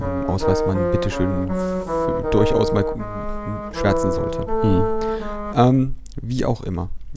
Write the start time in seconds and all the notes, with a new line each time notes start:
0.00 C#3
0.39 D#3
0.72 F3
1.09 C#3
1.48 F#3
1.85 E3
2.21 D#3
2.98 G#3
3.73 E3
4.46 A3
5.19 G#3